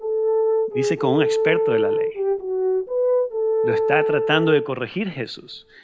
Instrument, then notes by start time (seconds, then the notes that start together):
horn
0.00 A4
0.71 G#4
0.97 A4
2.15 G4
2.39 F#4
2.87 B4
3.31 A4